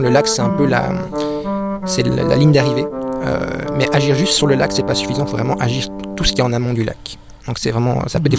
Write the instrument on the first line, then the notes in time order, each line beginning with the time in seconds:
bassoon
0.00 A3
0.37 G3
0.70 F#3
1.10 D3
1.43 G3
1.81 F#3
2.17 E3
2.55 D3
2.89 C3
3.62 D3
4.37 G2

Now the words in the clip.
Le lac, c'est un peu mhm. la, c'est la, ligne d'arrivée. Euh, mais agir juste sur le lac, c'est pas suffisant. Il faut vraiment agir tout ce qui est en amont du lac. Donc c'est vraiment, ça peut des mhm.